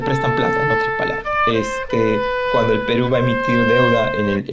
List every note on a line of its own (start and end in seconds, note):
0.00 1.24 A4
1.24 1.53 D5
1.53 1.85 C5
1.88 3.12 B4
3.12 4.38 C5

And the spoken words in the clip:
prestan plata, en otras palabras. Este, cuando el Perú va a emitir deuda en el,